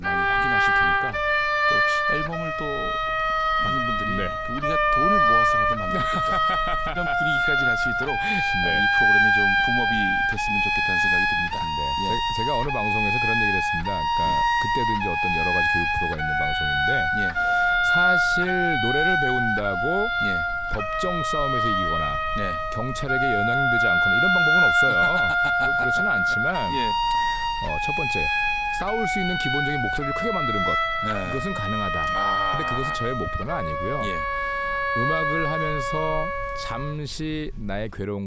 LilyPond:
\new Staff \with { instrumentName = "oboe" } { \time 4/4 \tempo 4 = 52 g'4 d''4 dis''2 | d''4 dis''4 f''4 g''4~ | g''4 gis''4 ais''4 gis''4 | ais''4 gis''4 fis''4 f''4 |
fis''4 f''4 dis''2 | f''2. ais''4 | gis''4 fis''4 e''4 dis''4~ | dis''4 cis''2. | }